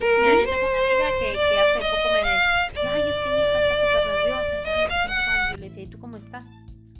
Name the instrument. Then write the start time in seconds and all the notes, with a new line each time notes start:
violin
0.00 A#4
0.45 C5
1.34 D5
1.80 D#5
2.23 F5
2.75 D5
4.64 D#5
4.89 F5
5.08 F#5